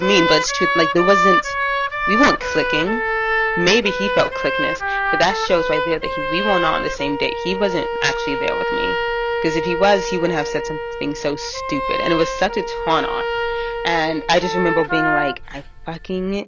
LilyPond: \new Staff \with { instrumentName = "oboe" } { \time 4/4 \tempo 4 = 125 b'4 cis''4 d''4 cis''4 | d''4 b'4 a'2 | b'4 c''4 g'4 a'8 b'8~ | b'8 c''2 ais'4.~ |
ais'1~ | ais'1 | c''2 ais'2~ | ais'2 a'4 f'4 | }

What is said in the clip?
mean, but it's true. Like there wasn't, we weren't clicking. Maybe he felt clickness, but that shows right there that he we were not on the same date. He wasn't actually there with me. Because if he was, he wouldn't have said something so stupid. And it was such a turn off. And I just remember being like, I fucking